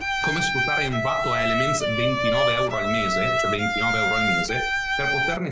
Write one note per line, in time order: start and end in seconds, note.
0.00 0.90 G5
0.92 1.80 E5
1.80 2.69 D5
2.70 3.57 E5
3.57 4.47 F5
4.48 5.37 G5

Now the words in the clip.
come sfruttare Envato Elements 29 euro al mese, cioè 29 euro al mese, per poterne